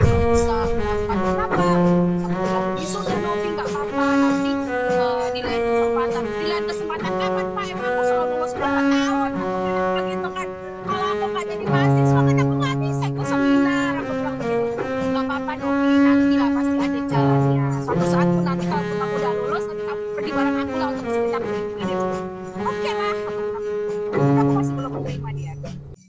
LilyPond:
\new Staff \with { instrumentName = "double bass" } { \time 4/4 \tempo 4 = 77 ais4 gis8 fis8 f4 fis4 | gis4 cis'4 b4 ais4 | gis4 fis4 b4 cis'4 | fis2 gis4 cis4~ |
cis4 cis'4 c'8 ais8 c'4 | cis'2 cis4 f4 | gis2 cis'8 c'8 ais8 gis8 | fis4 gis2 cis4 | }